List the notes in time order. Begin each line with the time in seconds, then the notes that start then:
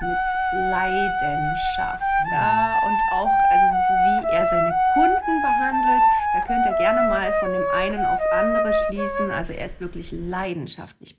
0.00 F#5
2.00 G5
2.24 A5
3.23 G5
3.71 F#5
4.22 E5
4.69 F#5
5.21 G#5
5.71 A5
6.19 G#5
6.46 F#5
6.70 E5
7.21 D#5
7.43 C#5
7.94 F#5
8.18 D#5
8.95 C#5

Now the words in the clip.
mit Leidenschaft. Mhm. Ja, und auch, also wie er seine Kunden behandelt, da könnt ihr gerne mal von dem einen aufs andere schließen. Also er ist wirklich leidenschaftlich